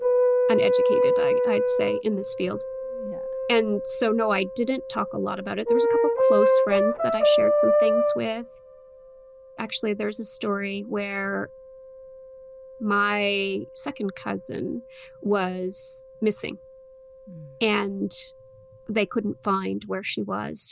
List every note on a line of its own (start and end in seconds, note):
0.00 2.05 B4
2.05 5.66 C5
5.66 6.16 A#4
6.16 6.67 C5
6.69 6.95 D5
6.98 7.20 E5
7.20 8.23 D5
8.23 19.61 C5